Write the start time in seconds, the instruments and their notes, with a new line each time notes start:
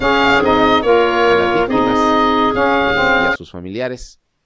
0.00 tuba C#4, saxophone C#4, clarinet G#4, oboe F5
0.42 tuba C4, saxophone D#4, oboe D#5
0.82 tuba A#3, saxophone F4, clarinet A#4, oboe C#5
1.67 tuba C4, saxophone D#4, clarinet G#4, oboe D#5
2.52 saxophone C#4, tuba C#4, oboe F5
2.93 saxophone C4